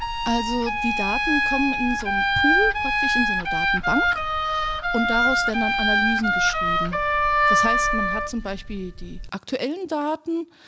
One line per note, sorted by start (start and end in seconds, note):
0.00 0.66 A#5
0.66 2.03 G#5
2.05 2.74 G5
2.74 3.43 G#5
3.45 3.79 G5
3.82 4.15 F5
4.15 4.82 D#5
4.82 5.51 F5
5.53 6.22 G5
6.23 6.52 F5
6.52 6.87 D#5
6.91 8.29 D5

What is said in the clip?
Also die Daten kommen in so einen Pool, praktisch in so eine Datenbank und daraus werden dann Analysen geschrieben. Das heißt, man hat zum Beispiel die aktuellen Daten